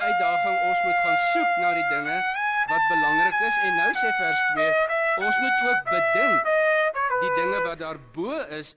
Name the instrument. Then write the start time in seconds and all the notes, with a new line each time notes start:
trumpet
0.00 F5
2.05 F#5
2.35 G#5
2.68 A5
3.31 G#5
3.94 F#5
4.56 D#5
4.88 E5
5.20 F#5
5.85 E5
6.44 D#5
6.94 C#5
7.09 B4